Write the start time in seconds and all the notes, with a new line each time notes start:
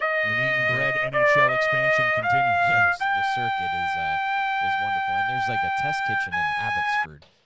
0.00 D#5
1.12 D5
1.48 D#5
2.22 F5
2.99 G5
6.31 G#5